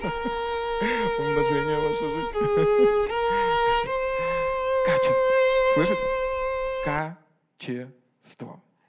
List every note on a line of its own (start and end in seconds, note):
0.00 2.32 A#4
2.32 3.09 G#4
3.09 3.86 A#4
3.86 6.97 C5